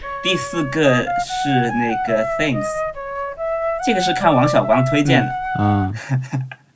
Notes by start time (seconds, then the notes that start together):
0.02 C#5
0.81 D#5
1.05 F5
1.26 F#5
1.68 G#5
1.89 F#5
2.07 E5
2.51 D#5
2.94 C#5
3.37 E5
3.79 F#5
4.19 D5
4.62 E5
5.05 F#5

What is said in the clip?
第四个是那个 Things，这个是看王小光推荐的，嗯，